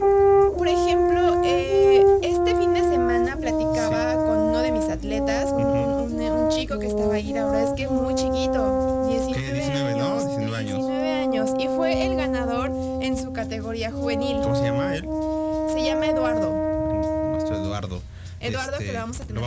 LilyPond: \new Staff \with { instrumentName = "horn" } { \time 4/4 \tempo 4 = 108 g'4 f'2 g'4 | f'2 dis'2~ | dis'4 cis'2 dis'4 | gis4 cis'4 c'2~ |
c'4 cis'2 c'4~ | c'1~ | c'4 cis'2 dis'4~ | dis'1 | }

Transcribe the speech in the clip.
por ejemplo, eh, este fin de semana platicaba con uno de mis atletas, un, chico que estaba ahí, la verdad es que muy chiquito, 19, 19 años. ¿no? 19 años. 19 años. Y fue el ganador en su categoría juvenil. ¿Cómo se llama él? Se llama Eduardo. El maestro Eduardo. Eduardo, que lo vamos a